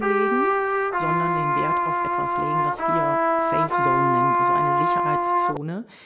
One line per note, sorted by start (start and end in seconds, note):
0.01 0.92 G4
0.92 2.77 F4
2.79 3.70 E4
3.70 5.54 F4